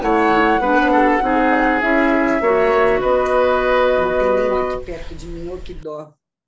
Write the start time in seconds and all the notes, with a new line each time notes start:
0.00 A3 E4 C#5 F#5
0.58 B3 D4 B4
0.91 A4
1.20 C4 D#4 G#4
1.80 C#4 E4 E5
2.40 A#3 F#4 C#5
3.00 B3 B4 D#5